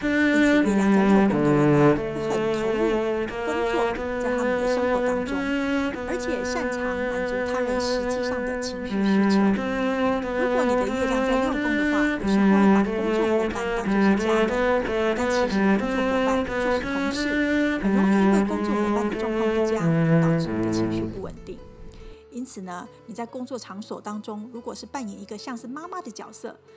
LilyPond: \new Staff \with { instrumentName = "cello" } { \time 4/4 \tempo 4 = 91 d'4 g4 d4 a4~ | a4 ais4 b2 | cis'4 b2.~ | b4. g4 c'4 b8~ |
b8 c'4 d'4 g4 a8~ | a8 ais8 g8 a8 b8 a8 b8 g8 | c'4 b8 cis'8 d'4 g4 | gis4 a4 e4 a,4 | }